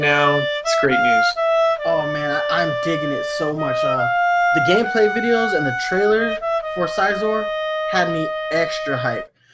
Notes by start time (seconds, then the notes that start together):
0.00 D5
0.64 E5
0.89 F5
1.35 E5
1.77 D5
3.56 D#5
3.97 F5
4.82 F#5
6.17 D#5
6.40 E5
6.61 D#5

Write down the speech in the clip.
now, it's great news. Oh man, I, am digging it so much. Uh, the gameplay videos and the trailer for Scizor had me extra hype.